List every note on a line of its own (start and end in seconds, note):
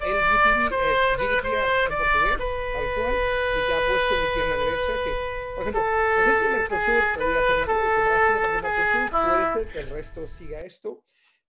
0.00 0.70 D5
0.70 1.18 C5
1.18 1.42 B4
1.43 1.89 C5
1.89 2.37 D5
2.39 5.73 B4
5.73 6.69 A4
6.70 7.18 G#4
7.19 7.67 B4
7.67 8.62 A4
8.62 9.10 G#4
9.12 9.60 E4